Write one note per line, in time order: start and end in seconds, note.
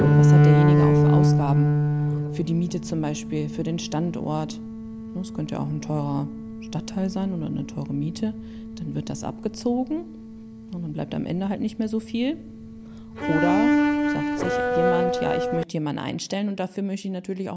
0.00 2.38 D3
2.38 13.18 A3
13.20 14.40 D4
14.43 15.63 B3